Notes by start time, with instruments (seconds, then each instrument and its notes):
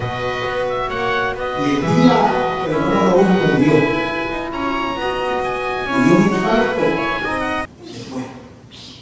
0.00 double bass B2, saxophone F#4, viola B4, oboe D#5
0.44 double bass B3
0.69 oboe E5
0.89 double bass A#3, viola C#5, oboe F#5
1.34 double bass B3, viola B4, oboe D#5
1.81 double bass E3, saxophone G#4, oboe E5
2.24 double bass B3, saxophone F#4, oboe D#5
2.68 double bass C#4, saxophone E4, oboe E5
2.90 viola A#4
3.14 double bass D#4, saxophone F#4, viola B4, oboe F#5
3.60 saxophone E4, double bass E4, oboe G#5
4.30 double bass D#4
4.52 double bass C#4, viola C#5, oboe A#5
4.95 double bass B3, saxophone F#4, viola D#5
5.44 oboe G#5
5.84 double bass C#4, saxophone E4, viola C#5
6.28 double bass D#4, saxophone F#4, oboe F#5
6.54 viola B4
6.76 saxophone E4, double bass E4, oboe G#5
6.97 viola C#5
7.21 double bass C4, saxophone D#4, viola D#5
7.40 oboe F#5